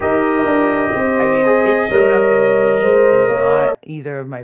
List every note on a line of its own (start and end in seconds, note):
0.00 0.44 D#4
0.00 1.41 G4
0.00 0.92 A#4
0.00 3.75 D#5
0.44 0.91 D4
0.93 1.88 C4
0.93 1.87 C5
1.45 1.90 G#4
1.88 2.81 G3
1.88 3.75 A#4
1.88 2.81 C#5
2.81 3.28 G#3
2.81 3.28 C5
3.28 3.75 A#3
3.28 3.74 C#5